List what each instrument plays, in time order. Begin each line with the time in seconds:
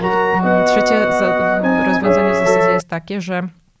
0.00 tuba F#3, trombone F#4, horn A#4, trumpet A#5
0.41 tuba B3, horn D#5, trumpet F#5
1.60 tuba C4, trombone D#4, trumpet G#5
2.02 tuba C#4, trombone G#4, horn C#5, trumpet E5
2.44 tuba F#3, trombone A4